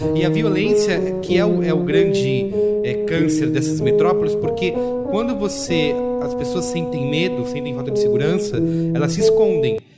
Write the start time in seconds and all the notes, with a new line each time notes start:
0.00 D#3
0.63 G#3
0.95 F#3
1.28 F3
1.90 G3
2.51 G#3
3.15 D#3
3.79 G#3
4.43 A#3
4.73 B3
5.04 C#4
5.68 B3
7.88 G#3
8.53 E3
9.18 A3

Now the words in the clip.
E a violência que é o, é o grande é, câncer dessas metrópoles, porque quando você as pessoas sentem medo, sentem falta de segurança, elas se escondem.